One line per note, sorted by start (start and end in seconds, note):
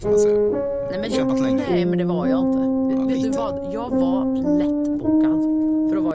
0.03 0.52 G#3
0.52 1.07 C#4
1.11 1.66 C4
1.67 2.21 F3
2.21 3.30 C4
3.30 3.86 C#4
3.90 4.43 C4
4.43 4.99 D4
5.03 6.11 D#4